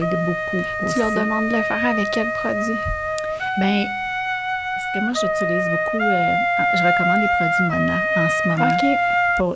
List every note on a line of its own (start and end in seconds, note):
0.00 3.39 D#5
3.39 5.11 F#5
5.14 5.98 D#5
5.98 7.70 F5
7.70 8.56 D#5
8.57 9.41 F5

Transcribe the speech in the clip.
aide beaucoup. Tu leur demandes de le faire avec quel produit? Bien, parce que moi, j'utilise beaucoup, euh, je recommande les produits Mona en ce moment. Pour